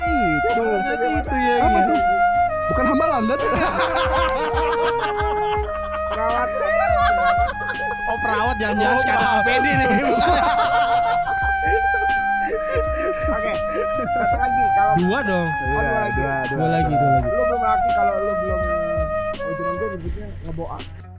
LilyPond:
\new Staff \with { instrumentName = "flute" } { \time 4/4 \tempo 4 = 96 f''4 fis''4 gis''8 fis''8 f''4 | dis''4 cis''4 c''4 ais'4 | gis'4 dis''2 f''4 | gis''2 g''2 |
f''2 g''2 | dis''2~ dis''8 f''8 g''4 | gis''2~ gis''8 fis''8 f''8 dis''8 | fis''8 f''8 dis''2 cis''4 | }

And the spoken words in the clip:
itu. Ternyata itu ya. Apa iya. tuh? Bukan hambalan kan? Perawat. Oh, perawat jangan-jangan Oh, perawat. APD nih. Oke. Satu lagi kalau Dua dong. Oh, dua lagi ya? Dua lagi, dua lagi. lu belum laki kalau lu belum nge kalau zaman gua nyebutnya ngeboa.